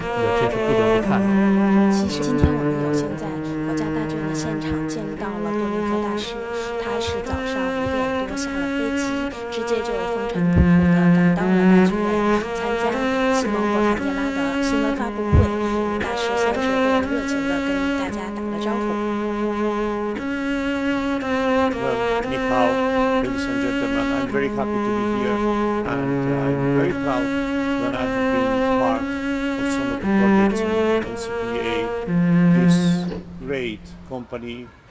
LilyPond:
\new Staff \with { instrumentName = "cello" } { \time 4/4 \tempo 4 = 58 ais8 a8 g4 d4 dis4~ | dis4 gis4 ais4 c'4 | cis'4 ais4 f4 fis8 gis8 | ais8 c'8 gis8 cis'4 gis4 ais8 |
c'8 cis'4 gis2 cis'8~ | cis'8 c'8 ais8 c'4 cis'4 gis8~ | gis4 cis4 cis'4 c'4 | cis'4 g8 a8 ais4 f4 | }